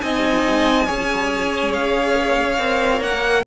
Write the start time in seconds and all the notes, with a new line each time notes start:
0.00 C4 D#4 D#5 G#5
0.85 C#4 G#4 C#5
1.72 F5
2.57 C4 A#4
3.00 A#3 F#5